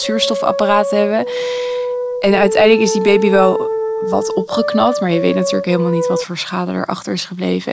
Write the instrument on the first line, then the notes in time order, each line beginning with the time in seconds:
horn
0.00 C#5
1.15 B4
2.27 A4
4.48 D5
5.08 C#5
5.67 B4